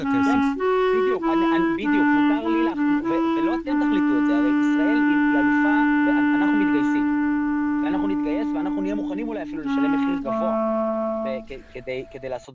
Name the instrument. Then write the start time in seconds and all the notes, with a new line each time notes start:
clarinet
0.00 C#4
0.56 F#4
1.18 E4
1.80 D4
2.41 E4
2.73 D4
3.01 E4
3.64 D4
9.61 C#4
10.22 A3